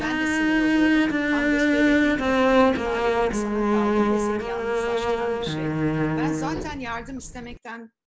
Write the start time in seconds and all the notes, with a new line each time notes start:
0.00 D#4
1.10 D4
2.19 C4
2.76 A#3
3.32 G#3
4.40 A#3
5.46 D#3